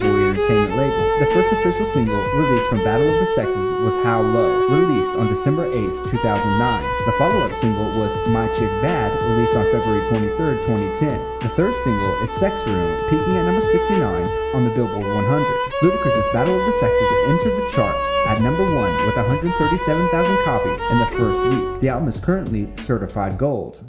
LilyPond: \new Staff \with { instrumentName = "violin" } { \time 4/4 \tempo 4 = 88 fis'8 gis'8 a'2 b'4 | a'4 fis'2.~ | fis'4 ais'4 b'4 a'4~ | a'1~ |
a'4 b'4 a'2~ | a'2 b'4 cis''4 | b'2 cis''4 b'4~ | b'8 ais'8 b'4. ais'8 fis'4 | }